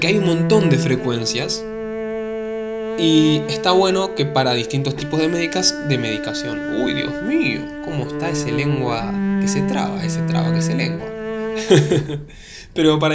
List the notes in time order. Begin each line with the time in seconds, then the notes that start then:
0.00 E3
0.97 A3
5.00 D4
7.99 D3
8.99 G3
9.99 E3
10.98 A3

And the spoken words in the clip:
que hay un montón de frecuencias y está bueno que para distintos tipos de, médicas, de medicación. Uy, Dios mío, ¿cómo está ese lengua que se traba? Ese traba que se lengua. Pero para